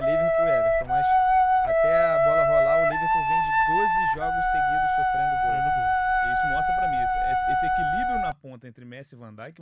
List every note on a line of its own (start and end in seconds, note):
0.00 0.83 E5
0.86 1.67 F#5
1.67 2.90 E5
2.90 4.15 A5
4.19 8.32 F#5